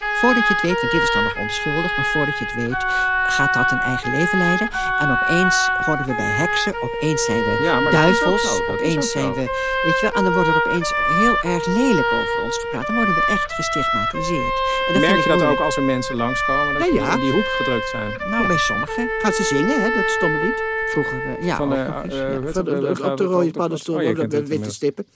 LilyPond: \new Staff \with { instrumentName = "oboe" } { \time 4/4 \tempo 4 = 89 gis'4 ais'4 gis'2 | fis'2 gis'4 fis'4~ | fis'4 gis'4 ais'2~ | ais'2 c''4 ais'4 |
d''4 ais'2 d''4 | e''4 c''2. | d''4 c''2 d''4 | a'1 | }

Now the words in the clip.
Voordat je het weet, want dit is dan nog onschuldig, maar voordat je het weet, gaat dat een eigen leven leiden. En opeens horen we bij heksen, opeens zijn we ja, duivels, dat. Dat opeens zijn zo. we, weet je wel, en dan wordt er opeens heel erg lelijk over ons gepraat. Dan worden we echt gestigmatiseerd. En Merk vind je dat moeilijk. ook als er mensen langskomen, dat Ja, in die hoek gedrukt zijn? Nou, Ja. bij sommigen. Gaat ze zingen, hè, dat stomme lied? Vroeger, eh, ja, Van, eh, eh, de, rode paddenstoel, oh, de het witte stippen.